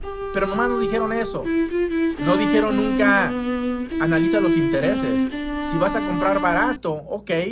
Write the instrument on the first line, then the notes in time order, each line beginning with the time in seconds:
viola
0.03 G4
1.45 E4
1.70 F4
1.90 E4
2.19 D4
2.66 C4
3.15 B3
3.91 E4
4.80 C4
5.31 D4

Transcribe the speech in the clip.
Pero nomás nos dijeron eso. No dijeron nunca, analiza los intereses. Si vas a comprar barato, ok,